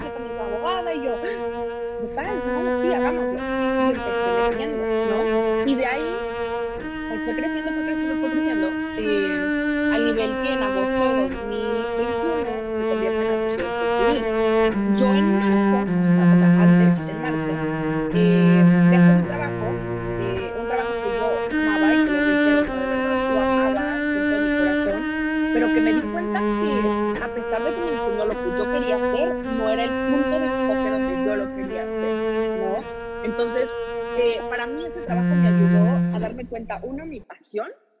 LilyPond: \new Staff \with { instrumentName = "cello" } { \time 4/4 \tempo 4 = 53 ais2 b4 c'8 ais8 | a4 ais4 dis'2 | d'4 c'4 ais4 a4 | ais8 a8 g4 f4 dis4 |
f4 ais,4 ais4 dis'8 d'8 | c'4 d'4 dis'4 gis4 | ais4 b4 c'2 | a4 ais2 f4 | }